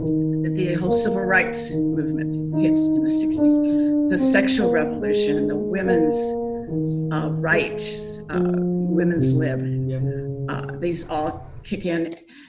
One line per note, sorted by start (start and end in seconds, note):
0.00 0.83 D#3
0.87 1.69 A#3
1.69 2.52 D#3
2.52 3.35 D#4
3.37 4.18 D4
4.18 4.59 C4
4.59 4.99 A#3
4.99 5.83 G#3
5.85 6.67 A#3
6.67 7.51 D#3
7.51 8.32 G#3
8.32 9.15 F3
9.18 10.00 C3
10.00 10.83 C#3